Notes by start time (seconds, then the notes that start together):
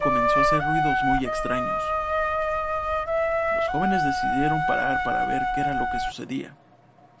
0.00 D5
0.59 F#5
1.24 D#5
3.06 E5
3.67 F#5